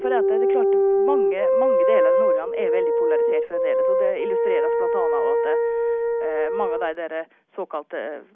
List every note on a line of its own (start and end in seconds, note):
0.00 1.37 G4
1.37 2.42 C5
2.43 3.47 A#4
3.50 4.16 C5
4.16 6.95 A#4